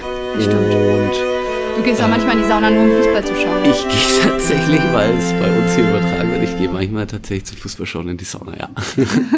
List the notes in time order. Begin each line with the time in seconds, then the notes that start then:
0.00 B3 F#4 B4 D#5
1.45 A3
2.04 G#3 E4 E5
2.60 A3 A4 C5
3.22 B3 D4 G4 D5
3.79 C4 E5
4.40 E3 G5
4.99 F3 A4 F5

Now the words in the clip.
Stimmt. Und Du gehst ja manchmal in die Sauna nur, um Fußball zu schauen. Äh. ich gehe tatsächlich, weil es bei uns hier übertragen wird, ich gehe manchmal tatsächlich zum Fußballschauen in die Sauna, ja.